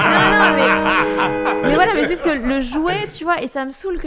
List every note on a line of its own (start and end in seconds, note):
0.00 0.93 G3
0.00 1.91 D#4
0.00 0.96 A#4
0.00 0.95 D#5
0.93 1.88 G#3
0.93 1.92 G#4
0.93 1.91 B4